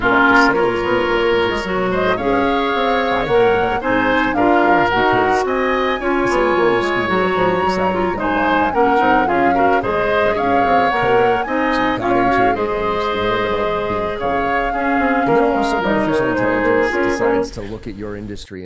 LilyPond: <<
  \new Staff \with { instrumentName = "flute" } { \time 4/4 \tempo 4 = 110 ais'4 cis''2~ cis''8 dis''8 | f''2 fis''4 gis''4 | f''4 fis''4 gis''2~ | gis''4 ais''2 gis''4 |
fis''4 f''4 dis''4 f''4 | fis''4 gis''4 f''4 dis''4~ | dis''2 f''2~ | f''4 dis''8 cis''8 c''4 ais'8 c''16 cis''16 | }
  \new Staff \with { instrumentName = "oboe" } { \time 4/4 f'4 ais'2~ ais'8 c''8 | cis''2. c''4 | ais'2 dis''4 cis''4~ | cis''2. c''4 |
ais'4 gis'8 ais'8 c''4 cis''4~ | cis''4 dis''4 cis''4 c''4~ | c''2 cis''4 gis'4 | ais'2 gis'2 | }
  \new Staff \with { instrumentName = "clarinet" } { \time 4/4 cis'4 f'2 fis'4 | gis'2 ais'4 dis'4 | f'4 fis'2 f'4~ | f'4 fis'4. f'8 dis'4 |
cis'8 dis'8 f'8 fis'8 gis'2 | ais'4 dis'4 f'8 fis'8 gis'4~ | gis'2. cis'4~ | cis'4 dis'2 f'8 cis'8 | }
  \new Staff \with { instrumentName = "bassoon" } { \time 4/4 ais4. b8 ais8. gis16 fis4 | cis'4 c'4 ais4 c'4 | d'4 dis'4 c'4 cis'8 b8 | ais8 gis8 fis8 f8 fis4 gis4 |
ais8 c'8 cis'4 gis4 cis'8 c'8 | ais4 c'4 cis'4 gis4~ | gis2 cis4 cis'8 c'8 | ais8 gis8 g8 dis8 gis8 ais8 cis'8 ais8 | }
>>